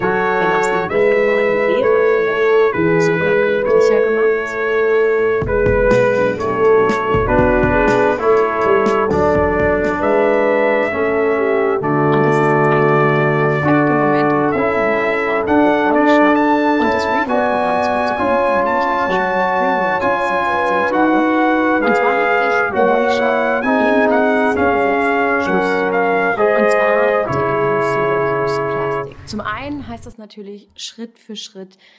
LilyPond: <<
  \new Staff \with { instrumentName = "trumpet" } { \time 4/4 \tempo 4 = 66 cis''4 e''4 cis''4 b'4 | cis''2 b'4 cis''4 | b'4 cis''4 d''4 e''4~ | e''4 d''2. |
e''4 fis''8 d''8 a''4 gis''4~ | gis''8 a''4. gis''4 fis''4 | f''4 fis''4 gis''8 fis''8 f''4 | fis''8 f''8 dis''4 cis''2 | }
  \new Staff \with { instrumentName = "horn" } { \time 4/4 a'4 b'4. a'8 gis'8 b'8~ | b'8 a'4. b'4 a'4 | fis'8 gis'8 a'2 b'4 | a'8 g'8 fis'2 a'4~ |
a'2. d''4 | cis''2~ cis''8 b'4.~ | b'4 cis''4 gis'2 | ais'4 c''4 gis'2 | }
  \new Staff \with { instrumentName = "trombone" } { \time 4/4 fis'4 e'2.~ | e'1 | d'4 e'4 d'2 | cis'4 a2 fis'4 |
e'4 d'4. e'8 fis'4 | f'4 fis'4 f'4 fis'4 | gis'4 fis'8 e'8 dis'4 cis'4~ | cis'4 gis'4 e'2 | }
  \new Staff \with { instrumentName = "tuba" } { \time 4/4 fis4 gis4 a4 e8 gis8 | a2 gis4 a4 | b4 a8 g8 fis4 gis4 | a4 d2 d'4 |
cis'4 d'4. cis'8 b4 | cis'4 fis4 cis'4 dis'4 | gis4 ais4 c'4 cis'4 | fis4 gis4 cis2 | }
>>